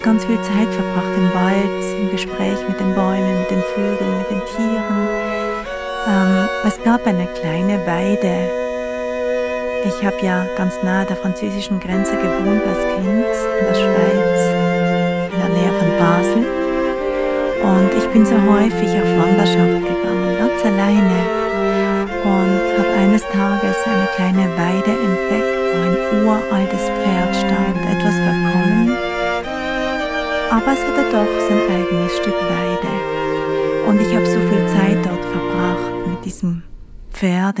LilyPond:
<<
  \new Staff \with { instrumentName = "violin" } { \time 4/4 \tempo 4 = 53 cis''2 dis''2 | e''4 fis''4 dis''2~ | dis''2~ dis''8 e''8 d''8 e''8~ | e''8 f''4 d''4 c''4.~ |
c''8 f''4 d''4 e''4 f''8~ | f''8 g''4 e''2 f''8~ | f''8 gis''4 f''8 g''4 f''8 dis''8 | d''4 c''2 ais'4 | }
  \new Staff \with { instrumentName = "violin" } { \time 4/4 ais'2 b'2~ | b'4 cis''4 b'2~ | b'2~ b'8 g'4 c''8~ | c''4. ais'4 g'4 f'8 |
g'8 a'4 ais'2 c''8~ | c''8 cis''4 c''2~ c''8~ | c''4. d''8 dis''8 d''8 c''4~ | c''8 ais'4. a'4 f'4 | }
  \new Staff \with { instrumentName = "viola" } { \time 4/4 fis'1 | gis'4 fis'2.~ | fis'2~ fis'8 e'4 a'8~ | a'4. g'8 f'8 e'8 d'8 c'8~ |
c'8 f'2 g'4 f'8~ | f'8 ais'4 g'2 c'8~ | c'8 f'4. dis'4 f'4~ | f'4 g'4 f'8 dis'8 d'4 | }
  \new Staff \with { instrumentName = "cello" } { \time 4/4 fis2 b4 ais4 | gis4 ais4 b2~ | b2~ b8 c'8 b8 a8 | g8 f4 g4 c'8 ais8 a8 |
g8 f4 ais4 a8 g8 a8~ | a8 ais4 c'2 gis8 | g8 f4 ais8 c'8 ais8 a4 | ais4 dis4 f4 ais,4 | }
>>